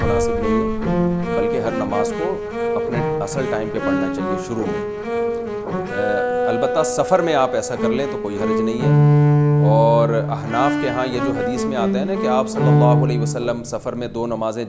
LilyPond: \new Staff \with { instrumentName = "double bass" } { \time 4/4 \tempo 4 = 143 ais4 a4 f4 ais4 | c'8 ais8 gis4 ais4 dis4 | gis4 cis'4 fis4 gis4 | ais4 gis8 fis8 b2~ |
b2~ b8 a8 gis4 | a4 d2.~ | d4 d'4. cis'8 b8 a8 | g4 a4 d2 | }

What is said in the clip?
مناسب نہیں ہے بلکہ ہر نماز کو اپنے اصل ٹائم پہ پڑھنا چاہیے شروع میں البتہ سفر میں آپ ایسا کر لیں تو کوئی حرج نہیں ہے اور احناف کے ہاں یہ جو حدیث میں آتا ہے نا کہ آپ صلی اللہ علیہ وسلم سفر میں دو نمازیں